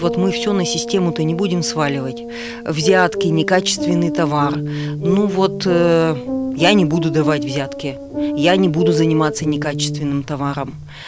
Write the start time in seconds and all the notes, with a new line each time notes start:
0.00 A#3
2.81 A3
3.12 G3
3.77 D4
4.37 D3
5.01 G3
5.66 B3
6.26 C4
6.58 D4
6.90 E4
7.20 D4
7.47 C#4
8.13 D4
8.76 A3
9.40 D3